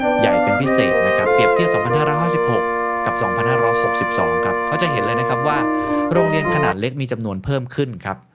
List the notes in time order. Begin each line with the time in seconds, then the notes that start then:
0.00 B3 D4 D5 G5
0.32 F5
0.62 C4 G4 C5 D#5
0.91 A#3
1.23 A3 F4 F5
1.55 D#5
1.86 A#3 A#4 D5
5.50 D#4
5.86 D4
6.13 G3 D#4 D#5
6.43 F3 F4 A4